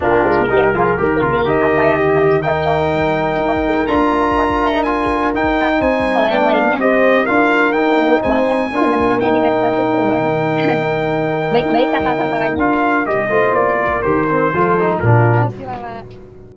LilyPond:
<<
  \new Staff \with { instrumentName = "trumpet" } { \time 4/4 \tempo 4 = 124 ais'2. dis''4~ | dis''4 g''2. | ais''2 gis''4 g''4 | gis''4 g''8 f''8 dis''4 f''4 |
g''4 gis''2 g''4~ | g''1~ | g''2 f''4 dis''4 | d''4 c''2 ais'4 | }
  \new Staff \with { instrumentName = "horn" } { \time 4/4 f'4 g'8 gis'8 ais'2 | g'4 ais'2.~ | ais'1 | c''4 d''4 c''4 ais'4~ |
ais'4 c''4 ais'2~ | ais'1~ | ais'2.~ ais'8 c''8~ | c''8 ais'4. a'4 f'4 | }
  \new Staff \with { instrumentName = "trombone" } { \time 4/4 d'4 dis'8 f'8 g'8 f'8 g'4~ | g'4 dis'2. | f'4.~ f'16 dis'16 f'4 dis'4~ | dis'4 d'4 g'4 f'4 |
dis'2 f'4 dis'4~ | dis'1~ | dis'2 f'4 g'8 f'8~ | f'4 g'8 c'8 f'8 dis'8 d'4 | }
  \new Staff \with { instrumentName = "tuba" } { \time 4/4 ais8 gis8 g8 f8 dis8 cis8 dis4~ | dis2. dis'4 | d'2. dis'4 | c'4 b4 c'4 d'4 |
dis'4 c'4 d'4 dis'4~ | dis'4 dis2. | dis'2 d'4 g8 a8 | ais4 dis4 f4 ais,4 | }
>>